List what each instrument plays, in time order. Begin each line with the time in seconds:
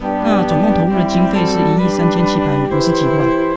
0.00 bassoon G2, viola B3, horn D4, flute G4
0.88 bassoon G3, viola C4, horn E4
1.34 horn F#4, flute A4
1.77 viola D4, horn G4, flute B4
2.69 bassoon E3, viola E4, flute C5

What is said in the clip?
那总共投入的经费是一亿三千七百五十几万，